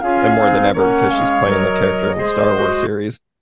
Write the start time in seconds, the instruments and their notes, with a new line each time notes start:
0.00 bassoon C#4, clarinet F4, oboe G#4, flute F5
0.36 bassoon C4, clarinet D#4
0.72 bassoon A#3, clarinet C#4, oboe C#5, flute F#5
1.09 bassoon G#3, flute F5
1.45 bassoon F#3, clarinet A#4, flute D#5
2.15 bassoon G#3, clarinet G#4, oboe C5
2.53 clarinet F#4